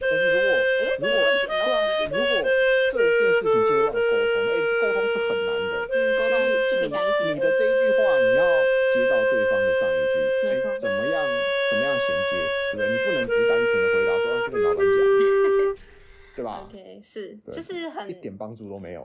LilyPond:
\new Staff \with { instrumentName = "clarinet" } { \time 4/4 \tempo 4 = 122 c''2 cis''4 dis''4~ | dis''16 cis''8. c''4 ais'4 a'4 | ais'1 | c''2 d''4 c''4~ |
c''1~ | c''2 cis''2~ | cis''2 c''4 ais'4~ | ais'4. gis'8 g'2 | }